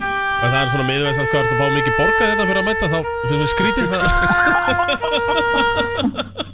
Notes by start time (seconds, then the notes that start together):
0.00 G4
1.03 A4
3.02 A#4
3.98 F4
5.00 A#4